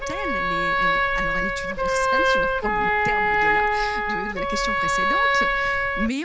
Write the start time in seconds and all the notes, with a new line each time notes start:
0.00 C#5
1.77 C5
2.62 G#4
4.35 C#5